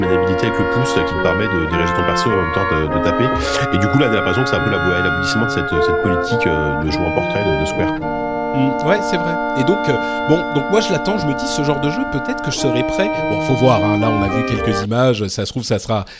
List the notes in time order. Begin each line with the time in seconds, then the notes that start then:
0.00 A#3 C#4 F4 A#4
1.13 F#3 A#4
1.69 F3 F4 A4 C5
2.27 A#3 A#4 C#5
2.84 C4 D#4 G#4 D#5
3.39 C#4
3.45 F5
4.60 C#3
5.70 A3 F4
6.01 C4
6.27 A#3 D4 A#4
6.86 D#3 D#4 G5
7.15 F3
7.43 G3
7.73 D#3
7.98 A#3 D4 F5
12.56 D#4 G5
13.14 D#3
13.74 D#4
14.00 D4 F4
14.27 C4 G4 D#5
14.56 A#3 D5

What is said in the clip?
maniabilité avec le pouce qui te permet de diriger ton perso en même temps de, de taper. Et du coup, là, t'as l'impression que c'est un peu l'abou- l'aboutissement de cette, politique euh, de jouer en portrait de, Square. Quoi. Mm, ouais, c'est vrai. Et donc, euh, bon, donc moi je l'attends, je me dis, ce genre de jeu, peut-être que je serai prêt. Bon, faut voir, hein, là on a vu quelques images, ça se trouve, ça sera.